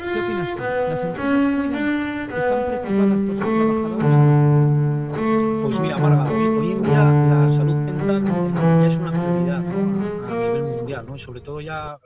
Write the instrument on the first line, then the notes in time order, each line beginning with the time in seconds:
double bass
0.00 F4
0.58 B3
1.17 C#4
1.72 D4
2.30 B3
2.84 G3
3.44 A3
4.01 D3
5.16 A3
5.72 F#3
5.98 D3
6.28 A3
6.86 D3
7.99 G3
8.28 F3
8.58 E3
9.15 F3
9.71 G3
9.99 G#3
10.28 A#3